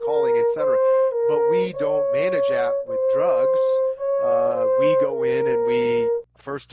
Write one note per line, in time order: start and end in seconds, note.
0.00 0.56 A#4
0.56 1.11 C5
1.11 1.68 A#4
1.73 2.86 C#5
2.86 3.97 C5
3.97 4.53 C#5
4.53 5.08 C5
5.08 6.21 A#4